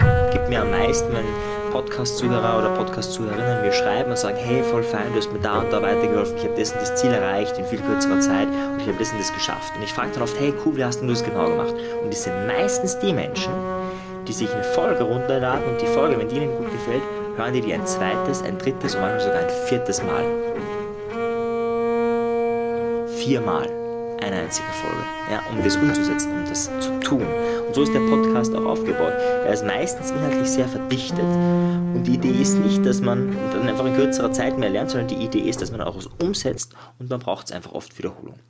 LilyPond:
\new Staff \with { instrumentName = "double bass" } { \time 4/4 \tempo 4 = 54 b8 ais8 gis4 fis4 b4 | ais8 gis8 ais4 b4 cis'4 | dis'4 gis4 ais4 b4 | fis4 b4 ais4 gis4 |
fis4 b4 ais8 gis8 ais4~ | ais2 dis'4 d'4 | c'8 ais8 a4 b4 c'4 | f4 g4 c'2 | }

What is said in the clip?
gibt mir am meisten, wenn Podcast-Zuhörer oder Podcast-Zuhörerinnen mir schreiben und sagen, hey, voll fein, du hast mir da und da weitergeholfen, ich habe das und das Ziel erreicht in viel kürzerer Zeit und ich habe das und das geschafft. Und ich frage dann oft, hey, cool, wie hast du das genau gemacht? Und das sind meistens die Menschen, die sich eine Folge runterladen und die Folge, wenn die ihnen gut gefällt, hören die die ein zweites, ein drittes und manchmal sogar ein viertes Mal viermal eine einzige Folge, ja, um das umzusetzen, um das zu tun. Und so ist der Podcast auch aufgebaut. Er ist meistens inhaltlich sehr verdichtet und die Idee ist nicht, dass man dann einfach in kürzerer Zeit mehr lernt, sondern die Idee ist, dass man auch was umsetzt und man braucht es einfach oft Wiederholung.